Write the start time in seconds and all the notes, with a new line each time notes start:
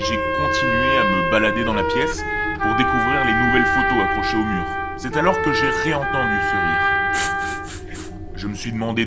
0.00 C5
1.71 A#4
2.17 G#4
2.59 G4
5.11 A4
6.01 G4